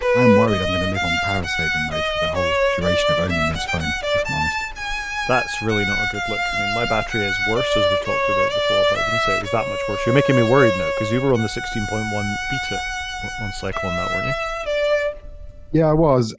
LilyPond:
\new Staff \with { instrumentName = "violin" } { \time 4/4 \tempo 4 = 127 b'4 dis''4 f''4 fis''4 | dis''4 cis''4 d''4 e''8 fis''16 g''16 | fis''8 d''8 a''4 gis''2 | fis''4 f''2 fis''4 |
d''4 cis''4 d''4 e''4 | cis''1 | fis''1~ | fis''4 e''2 d''4 | }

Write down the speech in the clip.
I am worried I'm going to live on power saving mode for the whole duration of owning this phone, if I'm honest. That's really not a good look. I mean, my battery is worse, as we've talked about before, but I wouldn't say it was that much worse. You're making me worried now because you were on the 16.1 beta on cycle on that, weren't you? Yeah, I was.